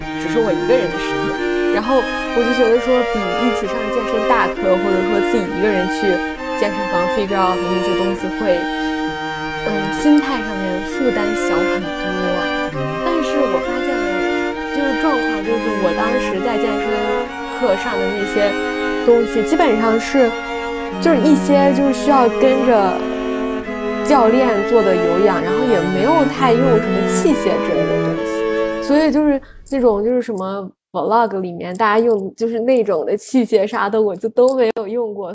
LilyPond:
<<
  \new Staff \with { instrumentName = "violin" } { \time 4/4 \tempo 4 = 66 g''2 gis''8 g''8 f''4 | dis''4 f''4 g''4 a''4 | ais''4 g''2. | f''4 g''4 dis''4 f''4 |
g''4 gis''4 f''4 fis''4~ | fis''4 f''2 dis''4~ | dis''2 e''2 | fis''4 e''4 d''4 cis''4 | }
  \new Staff \with { instrumentName = "violin" } { \time 4/4 ais'2 dis''4 d''4 | c''4 ais'2 c''4 | d''4 ais'2.~ | ais'8 c''8 d''4 c''4. ais'8~ |
ais'4 c''4 gis'4 ais'4 | gis'2 ais'2 | gis'4 fis'4 gis'4 a'4~ | a'4 gis'8 a'8 b'8 gis'8 a'4 | }
  \new Staff \with { instrumentName = "viola" } { \time 4/4 dis'8 f'8 g'8 f'8 dis'4 ais'8 gis'8 | g'4 f'4 dis'2 | f'4 dis'2. | f'4 d'4 g'4 f'4 |
dis'2 cis'2 | dis'4 cis'2. | b8 ais8 c'4 b4 cis'4 | d'8 cis'8 b4 e'2 | }
  \new Staff \with { instrumentName = "cello" } { \time 4/4 dis4 dis'8 d'8 c'4 ais4 | c'4 d'4 dis'4 c'4 | ais4 dis'4 dis4 dis'4 | d'4 b4 c'4 d'4 |
dis'4 gis4 cis'8 b8 ais4 | c'4 cis'4 ais4 fis4 | gis4 a4 gis4 a4 | d4 e8 fis8 gis8 e8 a4 | }
>>